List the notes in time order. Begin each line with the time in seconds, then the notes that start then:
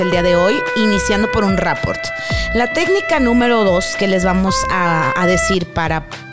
0.00 B4
1.45 E5
4.46 C5
5.20 E5